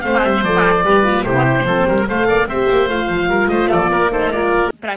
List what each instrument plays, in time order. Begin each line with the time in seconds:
0.00 double bass A3, horn C4, oboe C5 F5
0.23 double bass G3, oboe E5
0.42 double bass F3, horn A4, oboe D5
0.83 double bass G3, horn G4, oboe B4
1.03 horn F4
1.24 double bass C3, horn E4, oboe G4 C5
1.63 double bass F3, horn C4, oboe A4
1.88 double bass G3, oboe A#4
2.07 double bass A3, horn A4, oboe C5 F5
2.27 double bass A#3, oboe D5
2.46 double bass C4, horn G4, oboe C5 E5
2.69 double bass A#3
2.88 double bass A3, horn F4, oboe F5
3.08 double bass F3
3.27 double bass G3, oboe A#4
3.48 double bass A3, oboe C5 D#5
3.69 double bass F3, oboe A4 D5
3.89 double bass A#3, oboe A#4
4.11 horn D#4, oboe A4 C5
4.31 horn F4, oboe A#4 D5